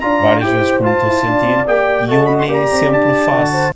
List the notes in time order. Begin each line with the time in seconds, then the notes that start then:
0.00 D4 F4 D5 A#5
0.39 E4 G4 C5 G5
0.83 F4 A5
1.05 E4
1.25 D4 D5
1.41 C4
1.67 A#3 G4 G5
2.07 A3 F#4 D#5 A5
2.25 B5
2.38 C6
2.46 A#3 G4 D5
2.53 A#5
2.71 C4
2.91 D4 A5
3.31 D3 F#4
3.52 C5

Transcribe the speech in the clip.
várias vezes como estou a sentir e eu nem sempre o faço.